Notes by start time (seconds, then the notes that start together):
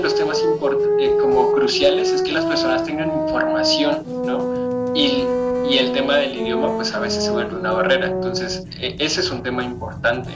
0.00 G#4
0.29 A4
0.61 G#4
1.72 F#4
2.30 E4
2.87 D#4
4.03 B3
6.34 A3
6.93 G#3
7.51 F#3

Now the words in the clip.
los temas eh, como cruciales es que las personas tengan información, ¿no? Y, y, el tema del idioma, pues a veces se vuelve una barrera. Entonces, e, ese es un tema importante,